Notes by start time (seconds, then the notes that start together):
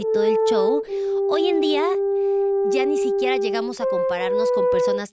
0.00 A4
0.87 G4
3.78 C5
4.17 B4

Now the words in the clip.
y todo el show. Hoy en día ya ni siquiera llegamos a compararnos con personas